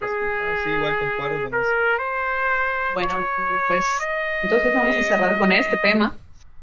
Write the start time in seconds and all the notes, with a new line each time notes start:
0.00 G#4
1.51 A#4
1.98 C5
3.00 C#5
3.99 D#5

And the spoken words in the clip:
ah, sí, igual concuerdo con eso. Bueno, pues entonces vamos a eh, cerrar con este tema.